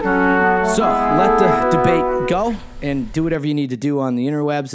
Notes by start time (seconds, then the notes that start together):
0.00 F#3 C#4 F#4 A4
0.39 B3
0.60 A3
0.78 G#3 B3 E4 G#4
1.17 A3
1.58 B3 F#4